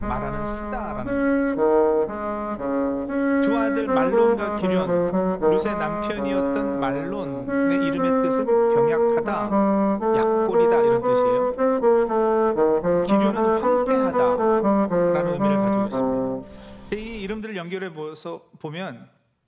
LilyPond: \new Staff \with { instrumentName = "bassoon" } { \time 4/4 \tempo 4 = 117 gis2 cis'4 dis4 | gis4 cis4 cis'4. c'8 | ais8 gis8 fis8 f8 fis8 dis8 gis4 | cis2~ cis8 cis'4 c'8~ |
c'8 ais4. gis8 g4 a8~ | a8 ais4 b4 c'8 ais8 a8~ | a8 dis8 f8 g8 a8 b8 c'8 b8 | a8 g8 f4 g4 c4 | }